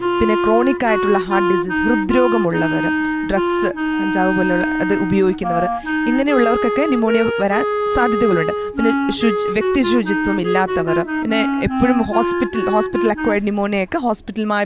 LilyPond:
\new Staff \with { instrumentName = "clarinet" } { \time 4/4 \tempo 4 = 144 f'2 fis'4 f'4 | dis'4 f'4 dis'2 | f'4 dis'2.~ | dis'4 ais4 dis'4 gis'4~ |
gis'4 ais'4 gis'2~ | gis'4 cis'4 gis'4 fis'8 f'8 | dis'4 gis'8 fis'8 f'8 dis'8 cis'4 | c'4 f'4 fis'4 f'8 dis'8 | }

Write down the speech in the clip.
പിന്നെ ക്രോണിക് ആയിട്ടുള്ള ഹാർട്ട് ഡിസീസ് ഹൃദ്രോഗമുള്ളവർ ഡ്രഗ്സ് കഞ്ചാവ് പോലെയുള്ള അത് ഉപയോഗിക്കുന്നവർ. ഇങ്ങനെയുള്ളവർക്കൊക്കെ ന്യൂമോണിയ വരാൻ സാധ്യതകളുണ്ട്. പിന്നെ ശുചി വ്യക്തി ശുചിത്വം ഇല്ലാത്തവർ പിന്നെ എപ്പോഴും ഹോസ്പിറ്റൽ ഹോസ്പിറ്റൽ അക്വയർഡ് ന്യൂമോണിയൊക്കെ ഹോസ്പിറ്റലുമായി